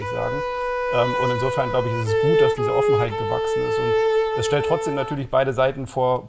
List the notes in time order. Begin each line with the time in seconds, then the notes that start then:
0.00 B4
2.05 A4
2.57 G#4
3.09 A4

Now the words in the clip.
ich sagen. Ähm, und insofern glaube ich, ist es gut, dass diese Offenheit gewachsen ist und das stellt trotzdem natürlich beide Seiten vor